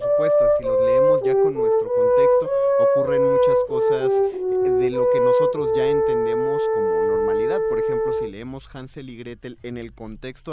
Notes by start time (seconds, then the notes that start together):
0.00 D5
0.62 C5
1.21 G4
1.54 A4
1.85 B4
2.44 C#5
3.05 B4
3.69 A4
4.00 G4
4.32 F#4
4.92 B4
5.54 A4